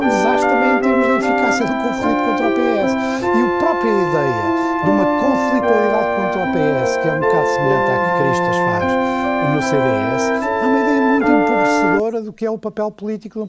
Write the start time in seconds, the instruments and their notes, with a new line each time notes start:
0.00 tuba B3, trombone D4, horn G4, trumpet G5
0.41 trumpet F5
0.80 tuba C4, trombone C4, trumpet E5
1.20 trombone D4, trumpet F5
1.57 trombone E4, horn C5, trumpet G5
2.00 tuba D4, trombone F4
2.39 tuba E4, trombone G4
2.81 tuba C4, trombone E4
3.21 tuba F4, trombone F4, trumpet A5
4.41 tuba E4
4.81 tuba D4, horn D5
5.19 tuba C4
5.61 tuba A#3, trumpet G5
6.41 tuba C4, trombone E4, horn C5
6.80 tuba A#3
7.20 tuba A3, trombone F4, trumpet A5
7.62 tuba G3
8.01 tuba F3
8.80 tuba C4, trumpet G5
9.21 horn D5
9.60 trombone E4, horn C5
10.02 horn A#4
10.41 tuba C#4, horn A4, trumpet A5
11.20 trombone D4, tuba D4, trumpet F5